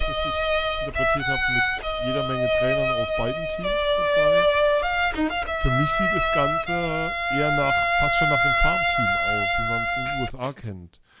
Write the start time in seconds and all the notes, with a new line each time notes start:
0.00 D#5
0.94 E5
1.19 F#5
1.82 D#5
3.63 D5
4.82 F5
5.15 D#4
5.29 F5
5.47 E5
6.66 F5